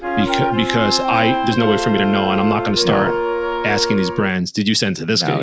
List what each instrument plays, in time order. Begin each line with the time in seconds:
0.00 bassoon C#4, clarinet F4, oboe G#4, flute F5
0.25 oboe A#4, flute G5
0.52 bassoon C4, oboe C5, flute G#5
1.03 clarinet E4, flute G5
1.57 bassoon A3, clarinet F4, flute F5
2.75 bassoon A#3, oboe A#4, flute C#5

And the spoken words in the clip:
Because, because I, there's no way for me to know. And I'm not going to start. No asking these brands, did you send to this no, guy?